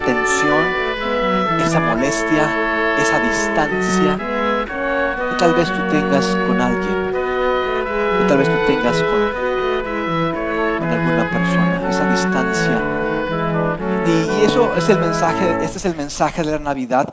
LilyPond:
<<
  \new Staff \with { instrumentName = "oboe" } { \time 4/4 \tempo 4 = 122 d''2 e''4. d''8 | cis''2.~ cis''8 dis''8~ | dis''8 e''4 cis''4 dis''4 cis''8~ | cis''2~ cis''8 dis''4. |
e''4 fis''4 e''4 dis''4 | e''4 cis''4 b'4 cis''4 | a'4 cis''4 b'2 | a'4 b'2 a'4 | }
  \new Staff \with { instrumentName = "oboe" } { \time 4/4 a'4 b'2 a'8 gis'8 | a'1~ | a'8 gis'4 fis'2~ fis'8~ | fis'4. ais'4 b'4.~ |
b'1~ | b'4. a'8 gis'2 | fis'2. e'8 d'8 | cis'4 fis'4 e'2 | }
  \new Staff \with { instrumentName = "horn" } { \time 4/4 fis'2 b4 e'4~ | e'2.~ e'8 fis'8~ | fis'8 b4 cis'4 b4 ais8~ | ais4. fis'2~ fis'8 |
gis'4 a'4 gis'4 fis'4 | e'2. cis'4~ | cis'4 a2 gis4 | a2 gis4 cis'4 | }
  \new Staff \with { instrumentName = "cello" } { \time 4/4 d'8 cis'8 b8 a8 gis8 fis8 e4 | a2~ a8 gis4 fis8~ | fis8 gis4 ais4 b4 fis8~ | fis2~ fis8 b4 a8 |
gis8 fis8 e8 dis8 e8 gis8 b8 a8 | gis8 e8 a4 e4 f4 | fis4. e8 d8 dis8 e4 | fis8 e8 d4 e4 a,4 | }
>>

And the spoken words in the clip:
tensión, esa molestia, esa distancia, que tal vez tú tengas con alguien, que tal vez tú tengas con, con alguna persona, esa distancia. Y, y, eso es el mensaje, este es el mensaje de la Navidad,